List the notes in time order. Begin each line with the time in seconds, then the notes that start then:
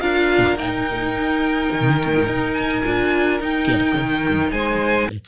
0.00 D4 F4 A#4 F5
0.56 D#4 G5
1.72 D#3
2.26 D#4
2.53 G#5
2.84 D4 F4
3.40 D#4 G5
3.94 D#3
4.51 G#3 C5 G#5